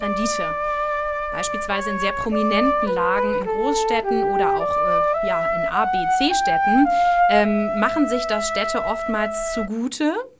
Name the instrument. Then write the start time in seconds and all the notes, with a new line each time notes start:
flute
0.00 D5
1.69 C#5
2.31 D5
2.86 B4
3.45 A4
4.03 G4
4.59 D5
5.13 E5
5.71 F#5
6.29 G5
6.84 F5
7.42 E5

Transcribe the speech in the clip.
Rendite beispielsweise in sehr prominenten Lagen in Großstädten oder auch äh, ja, in A, B, C-Städten, ähm, machen sich das Städte oftmals zugute,